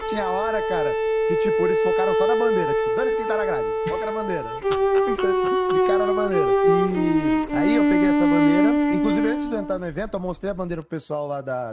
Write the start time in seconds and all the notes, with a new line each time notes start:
0.00 A4
4.62 G4
5.18 F#4
6.31 G4
6.94 D#4
7.47 D4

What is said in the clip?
Tinha hora, cara, que tipo, eles focaram só na bandeira. Tipo, dane-se quem tá na grade, foca na bandeira. de cara na bandeira. E aí eu peguei essa bandeira. Inclusive, antes de eu entrar no evento, eu mostrei a bandeira pro pessoal lá da,